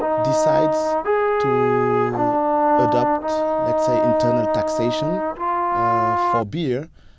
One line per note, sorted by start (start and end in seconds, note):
0.00 1.04 D#4
1.04 2.11 G#4
2.16 3.20 D4
3.20 5.35 D#4
5.35 6.42 F4